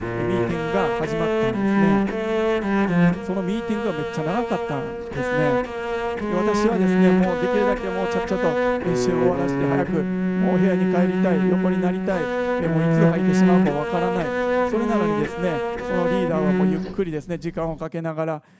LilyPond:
\new Staff \with { instrumentName = "cello" } { \time 4/4 \tempo 4 = 114 ais,4 ais4 a4 g4 | a4 g8 f8 ais2~ | ais4.~ ais16 b4 ais4 gis16~ | gis8. fis4 b4 ais4 b16~ |
b8. b,4 cis4 fis4~ fis16~ | fis2. b4 | e4 fis4 ais4 b4 | gis4 ais4 b4 fis4 | }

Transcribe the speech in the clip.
ミーティングが始まったんですね。そのミーティングがめっちゃ長かったんですね。で私はですねもうできるだけもうちゃっちゃと練習を終わらせて早くもう部屋に帰りたい横になりたいえもういつ履いてしまうかわからない。それなのにですねそのリーダーはもうゆっくりですね時間をかけながら